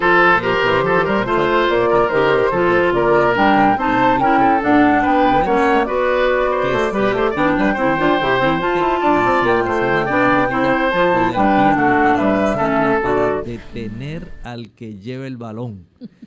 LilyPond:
<<
  \new Staff \with { instrumentName = "flute" } { \time 4/4 \tempo 4 = 143 c''1 | d''4 c''2 d''4 | g''4 a''4 g''4 fis''4 | g''4 fis''4 d''2~ |
d''4. g''2~ g''8~ | g''8 a''2 g''4.~ | g''2 a''4 g''4 | fis''4 e''2 d''4 | }
  \new Staff \with { instrumentName = "oboe" } { \time 4/4 a'4 ais'4 a'8 ais'8 c''4~ | c''8 ais'4. a'4 ais'4~ | ais'4 c''4 ais'8 a'4. | b'4 cis''4 b'4. c''8~ |
c''8 b'8 c''8 d''8 b'8 c''4.~ | c''4. d''4. c''4 | d''4 c''2 b'4 | fis'4 b'4 a'2 | }
  \new Staff \with { instrumentName = "clarinet" } { \time 4/4 f'4 g'2 f'4~ | f'4 g'4 f'2 | d'4 dis'4 e'4 d'4~ | d'4 cis'4 fis'2~ |
fis'8 g'4 d'4 e'8 f'8 g'8 | e'8 f'2.~ f'8 | d'4 e'4 f'8 e'8 d'4~ | d'2 cis'4 fis'4 | }
  \new Staff \with { instrumentName = "bassoon" } { \time 4/4 f4. e8 f8 g8 a4 | ais4 dis4 f4 ais4 | g4 c'4 cis'4 d'4 | b4 ais4 b2 |
a8 g8 a8 b8 g8 c'8 d'8 e'8 | c'8 f'8 e'8 d'8 c'8 ais8 a4 | b4 c'4 f4 g4 | a4 g4 a4 d4 | }
>>